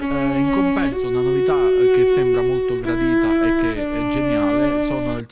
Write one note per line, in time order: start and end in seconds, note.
0.00 0.92 C#4
0.92 2.82 F#4
2.84 3.75 E4
3.75 5.18 D4